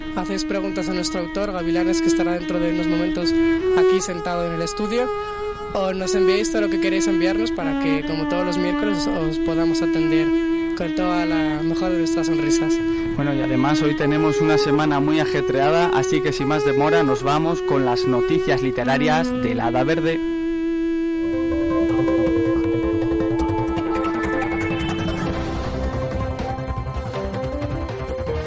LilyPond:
\new Staff \with { instrumentName = "viola" } { \time 4/4 \tempo 4 = 75 dis'2 e'4 dis'4 | e'8 fis'8 gis'2~ gis'8 fis'8 | e'4. cis'8 d'4. e'8~ | e'4. dis'4 e'4.~ |
e'8 dis'4 gis'4 fis'4.~ | fis'8 gis'4 fis'2 b8~ | b8 e'2.~ e'8~ | e'1 | }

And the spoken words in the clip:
hacéis preguntas a nuestro autor, Gavilanes, que estará dentro de unos momentos aquí sentado en el estudio, o nos enviáis todo lo que queréis enviarnos para que, como todos los miércoles, os, os podamos atender con toda la mejor de nuestras sonrisas. Bueno, y además hoy tenemos una semana muy ajetreada, así que sin más demora nos vamos con las noticias literarias del Hada Verde.